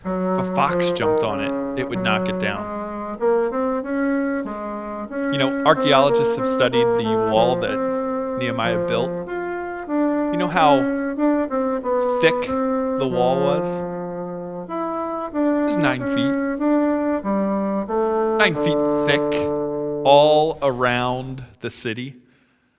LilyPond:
\new Staff \with { instrumentName = "bassoon" } { \time 4/4 \tempo 4 = 94 fis4 f8 dis8 cis4 fis4 | gis4 ais8 c'8 cis'4 gis4 | cis'4 c'8 ais8 c'8 ais8 a8 f8 | c'4. f4 f'4 d'8~ |
d'8 cis'4 d'8 c'8 b4 c'8~ | c'8 f2~ f8 e'4 | d'4 cis'4 d'4 g4 | a4 d2. | }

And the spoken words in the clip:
if a fox jumped on it, it would knock it down. You know, archaeologists have studied the wall that Nehemiah built. You know how thick the wall was? It was nine feet. Nine feet thick, all around the city.